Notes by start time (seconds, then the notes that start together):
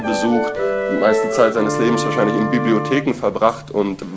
0.00 B3 D4 D5 G5
0.30 A3 F#5
0.55 G3 B4 E5
1.04 A3 A4 C#5
1.31 G4
1.54 D3 F4 A4 D5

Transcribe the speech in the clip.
besucht, die meiste Zeit seines Lebens wahrscheinlich in Bibliotheken verbracht und